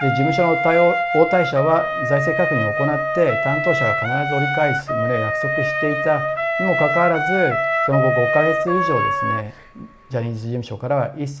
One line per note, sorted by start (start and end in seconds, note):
0.00 1.54 F5
1.55 3.28 D#5
3.28 4.04 E5
4.04 4.81 F#5
4.87 6.36 D#5
6.36 7.13 E5
7.14 7.51 F#5
7.51 7.89 E5
7.91 8.67 D#5
8.67 9.44 C#5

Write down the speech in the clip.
で事務所の対応応対者は財政確認を行って担当者が必ず折り返す旨を約束していた にもかかわらずその後5か月以上ですね ジャニーズ事務所からは